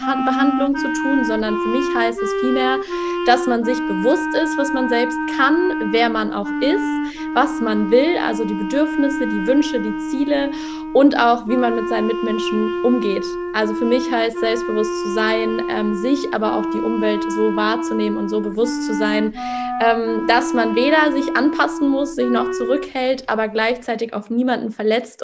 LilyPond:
\new Staff \with { instrumentName = "clarinet" } { \time 4/4 \tempo 4 = 84 c'4 dis'4 f'4 g'4 | f'4 dis'2.~ | dis'4 d'4 dis'2~ | dis'1 |
f'2. e'4 | f'2. e'4~ | e'2 d'4 b4 | e'2. fis'4 | }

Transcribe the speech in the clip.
Behandlung zu tun, sondern für mich heißt es vielmehr, dass man sich bewusst ist, was man selbst kann, wer man auch ist, was man will, also die Bedürfnisse, die Wünsche, die Ziele und auch, wie man mit seinen Mitmenschen umgeht. Also für mich heißt selbstbewusst zu sein, ähm, sich, aber auch die Umwelt so wahrzunehmen und so bewusst zu sein, ähm, dass man weder sich anpassen muss, sich noch zurückhält, aber gleichzeitig auf niemanden verletzt